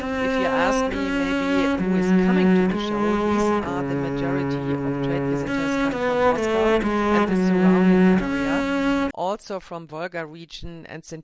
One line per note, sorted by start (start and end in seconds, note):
0.00 0.91 C4
0.93 1.79 C#4
1.79 2.69 F#3
2.71 3.62 G#3
3.65 5.47 C#3
5.47 5.92 C#4
5.92 6.35 B3
6.35 6.81 A3
6.82 7.28 G#3
7.28 8.19 F#3
8.19 9.10 C#4